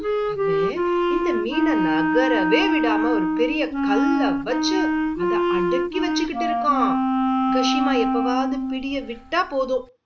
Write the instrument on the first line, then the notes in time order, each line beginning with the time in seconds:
clarinet
0.00 G#4
0.35 G4
0.73 F4
1.47 D#4
3.69 C#4
4.47 D#4
5.15 F4
5.89 D#4
6.32 A#3
6.67 C4